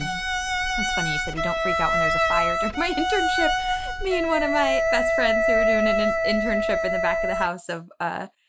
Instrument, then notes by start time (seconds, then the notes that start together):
violin
0.00 F#5
1.36 E5
2.73 F#5
4.09 E5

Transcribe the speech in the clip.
Right. It's funny you said you don't freak out when there's a fire during my internship. Me and one of my best friends who were doing an internship in the back of the house of uh,